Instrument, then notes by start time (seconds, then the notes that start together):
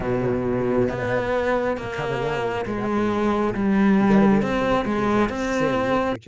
cello
0.00 B2
0.88 B3
1.76 A#3
2.65 G#3
3.54 G3
4.42 C4
4.85 G#3
5.29 C4